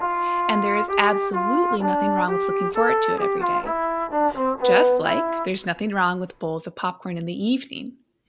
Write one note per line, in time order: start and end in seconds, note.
0.00 0.88 F4
0.88 1.33 G4
1.33 1.79 F4
1.81 2.27 D4
2.27 2.73 G4
2.74 3.18 A4
3.18 3.40 G4
3.40 3.63 F4
3.65 4.11 E4
4.11 4.34 D4
4.34 4.57 C4
4.60 5.03 B3
5.03 5.49 E4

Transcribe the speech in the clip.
And there is absolutely nothing wrong with looking forward to it every day. Just like there's nothing wrong with bowls of popcorn in the evening.